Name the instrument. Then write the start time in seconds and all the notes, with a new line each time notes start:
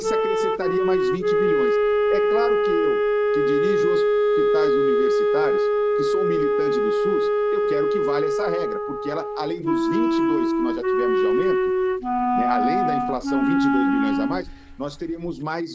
clarinet
0.00 A4
0.57 F#4
1.18 G#4
9.63 E4
10.79 F#4
11.99 B3
13.22 C#4